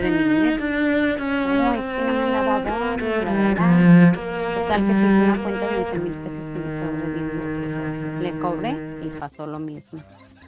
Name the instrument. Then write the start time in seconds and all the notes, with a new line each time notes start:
cello
0.01 D#4
0.59 D4
1.18 C#4
1.75 C4
2.69 A#3
2.99 A3
3.26 G3
3.58 F3
4.14 A#3
4.76 G3
5.35 A#3
5.96 D#3